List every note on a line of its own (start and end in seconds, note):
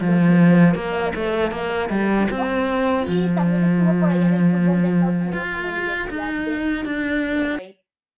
0.00 0.74 F3
0.74 1.12 A#3
1.15 1.51 A3
1.51 1.89 A#3
1.90 2.28 G3
2.30 3.06 C4
3.07 5.32 F3
5.32 6.08 F4
6.10 6.85 D#4
6.85 7.59 D4